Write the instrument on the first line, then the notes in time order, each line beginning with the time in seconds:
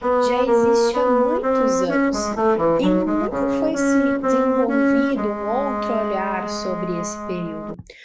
bassoon
0.01 B3
0.46 A#3
0.93 B3
1.42 C4
1.88 C#4
2.12 G#3
2.35 A3
2.57 E3
2.81 F#3
3.05 G#3
3.30 C#3
3.72 C#4
4.22 C4
4.67 C#4
5.16 G#3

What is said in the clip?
já existe há muitos anos e nunca foi se desenvolvido um outro olhar sobre esse período.